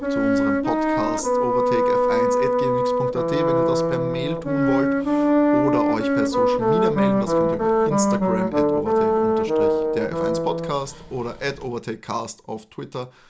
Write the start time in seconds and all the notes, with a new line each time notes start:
0.00 C#4
0.63 D#4
1.22 B3
3.14 E3
4.44 C#4
5.04 D4
5.97 C#4
6.32 B3
6.59 A3
6.94 G3
7.25 E3
7.57 A3
7.89 G3
8.19 F#3
8.50 D3
8.84 A3
9.46 D#3
10.09 E3